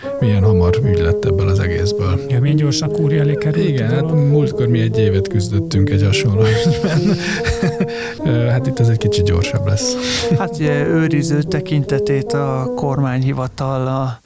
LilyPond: \new Staff \with { instrumentName = "tuba" } { \time 4/4 \tempo 4 = 147 cis'8 b8 a4 gis4 g4 | gis4 cis4 dis4 gis4~ | gis4. ais8 b8 a8 gis8 e8 | a8 g8 f8 e8 d4 g8 a8 |
ais4 f4 ais2 | dis'8 cis'8 c'8 ais8 gis4 cis'4 | b4 ais4 b4 e4 | fis4 gis4 ais4 b4 | }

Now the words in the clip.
milyen hamar ügy lett ebből az egészből. Ja, milyen gyorsan kúri elé került Igen, hát múltkor mi egy évet küzdöttünk egy hasonló ügyben. hát itt ez egy kicsit gyorsabb lesz. Hát ugye őriző tekintetét a kormányhivatal